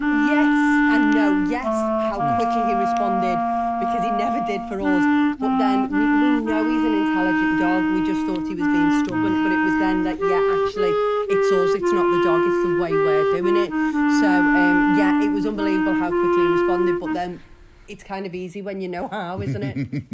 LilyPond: \new Staff \with { instrumentName = "clarinet" } { \time 4/4 \tempo 4 = 112 d'2. a4 | ais1~ | ais4 d'4 c'4 d'4 | dis'1 |
d'4 dis'2 g'4 | gis'4 g'4 f'2 | g'4 f'8 dis'8 d'2~ | d'4 dis'4 f'4.~ f'16 dis'16 | }